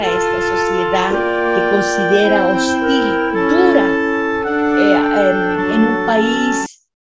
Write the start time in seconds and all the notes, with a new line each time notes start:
0.00 F4 A4 A5
1.11 A#3 D5 G5
2.20 C4 E4 C5
2.81 A#4
3.31 C#4 A4 A5
4.44 D4 F#5
5.00 G5
5.55 F#3 A5
6.12 C#4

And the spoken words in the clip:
a esta sociedad que considera hostil, dura, eh, em, en un país